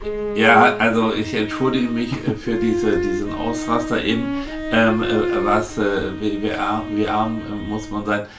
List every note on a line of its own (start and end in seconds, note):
0.01 0.81 G#3
0.81 2.43 D#4
2.44 3.24 F4
3.24 4.05 D#4
4.06 4.46 C#4
4.46 4.85 D#4
4.85 5.66 F4
5.69 8.12 D#4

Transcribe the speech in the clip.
Ja, also ich entschuldige mich äh, für diese, diesen Ausraster eben. Ähm, äh, was, äh, wie, arm, wie arm äh, muss man sein?